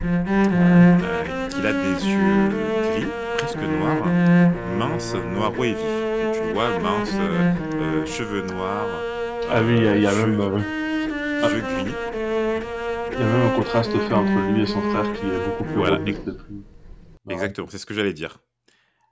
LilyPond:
\new Staff \with { instrumentName = "cello" } { \time 4/4 \tempo 4 = 119 f8 g8 f4 ais8 c'8 cis'4 | g4 a4 ais4 dis4 | f4 ais,2 a4~ | a4 ais8 gis8 g8 f8 dis4 |
ais1~ | ais4 dis'4 d'4 c'8 ais8 | a4 ais4 c'4 ais8 gis8 | g4 gis4 ais4 dis4 | }